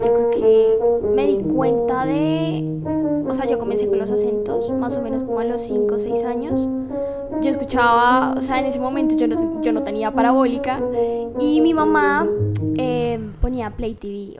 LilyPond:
\new Staff \with { instrumentName = "tuba" } { \time 4/4 \tempo 4 = 148 ais4 a4 ais8 gis8 g8 dis8 | ais4 dis2 dis'8 d'8 | c'8 ais8 gis8 g8 gis4 ais8 c'8 | cis'8 c'8 ais4 gis4 ais4 |
c'4 cis'4 dis'8 cis'8 b8 ais8 | c'4 cis'4 dis'4 e'8 dis'8 | cis'4 c'4 cis'8 b8 ais4 | b8 ais8 gis8 g8 gis8 gis,8 dis4 | }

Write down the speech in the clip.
yo creo que me di cuenta de, o sea, yo comencé con los acentos más o menos como a los 5 o 6 años. Yo escuchaba, o sea, en ese momento yo no, yo no tenía parabólica y mi mamá eh, ponía Play TV